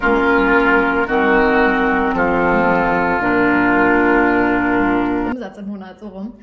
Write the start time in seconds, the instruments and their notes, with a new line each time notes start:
0.00 bassoon A#3, clarinet C#4, oboe F4, flute A#4
1.07 bassoon D#3, clarinet C4, oboe F#4
2.13 bassoon F3, oboe F4, flute A4
3.19 bassoon A#2, clarinet D4, flute A#4